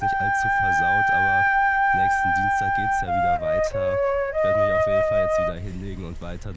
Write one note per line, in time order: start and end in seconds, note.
0.00 3.06 G5
3.06 3.37 F5
3.38 3.69 D#5
3.71 4.32 C#5
4.32 5.56 D#5